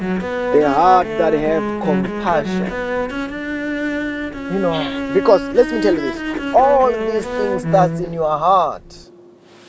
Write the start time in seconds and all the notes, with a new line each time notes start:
0.00 F#3
0.20 B3
0.61 C#4
0.81 B3
1.02 A3
1.44 G#3
1.83 F#3
2.06 G#3
2.30 A3
2.45 F#3
2.69 B3
3.10 C#4
3.29 D4
4.33 C#4
5.55 D#4
5.96 E4
6.16 D#4
6.37 C#4
6.60 B3
6.82 A3
7.23 B3
7.63 E3